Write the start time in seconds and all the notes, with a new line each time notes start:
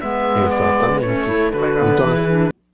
0.00 G#3 B3 B4 E5
0.50 D5
1.01 A3 C#4 C#5
1.26 E4 A4
1.52 D3 F#4 B4
1.78 B3
2.01 E3 E4 G#4
2.30 D4